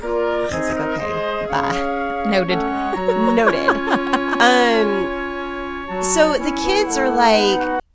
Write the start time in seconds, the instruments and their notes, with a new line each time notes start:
0.00 bassoon A#3, clarinet F4, oboe A#4, flute D5
0.49 bassoon C4, clarinet D#4, oboe G#4, flute D#5
0.75 oboe A#4
0.99 bassoon G#3, clarinet G#4, oboe C5
1.47 bassoon C#4, oboe C#5, flute F5
2.44 bassoon A3, clarinet C#4, flute F#5
2.70 bassoon G#3
2.93 bassoon F#3, clarinet F#4, flute A#5
3.41 bassoon C#4, clarinet F4, flute G#5
5.86 bassoon F#3, clarinet F#4, flute A5
6.36 bassoon C#4, clarinet E4, flute G#5
6.61 bassoon B3
6.84 bassoon A3, flute F#5
7.29 bassoon B3, clarinet D#4, oboe B4
7.58 oboe F#4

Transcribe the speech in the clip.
I was like, okay, bye. Noted. Noted. um, so the kids are like,